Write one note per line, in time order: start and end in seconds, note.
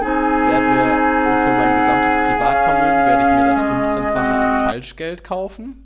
0.00 2.38 C4
0.00 2.37 D#4
0.00 4.12 G#4
0.00 1.21 G#5
1.23 2.39 F#5
2.39 3.55 C#4
2.39 4.13 C#4
2.39 3.56 F5
3.55 4.72 G#3
3.55 4.72 D#5
4.13 4.72 C4
4.13 4.72 F#4